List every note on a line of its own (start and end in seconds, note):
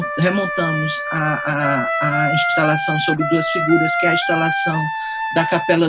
0.00 1.56 D5
1.61 2.11 E5
2.11 2.63 F5
2.63 3.16 G5
3.19 3.68 E5
3.68 4.21 F5
4.21 4.72 G5
4.72 5.77 A5